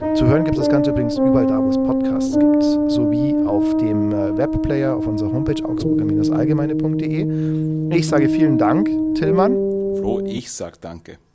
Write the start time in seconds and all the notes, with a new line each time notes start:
0.00 D#4
0.59 D4
1.15 C4
2.32 D4
3.45 D#4
5.81 D#3
8.08 D#4
9.21 G3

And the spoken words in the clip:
Zu hören gibt es das Ganze übrigens überall da, wo es Podcasts gibt. Sowie auf dem äh, Webplayer auf unserer Homepage augsburger-allgemeine.de. Ich sage vielen Dank, Tillmann. Flo, ich sag danke.